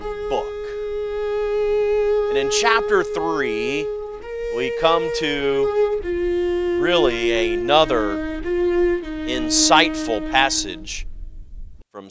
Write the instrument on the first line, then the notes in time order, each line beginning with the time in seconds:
viola
0.00 G#4
4.22 A#4
5.39 G#4
6.03 F4
7.81 D#4
8.43 F4
9.02 D#4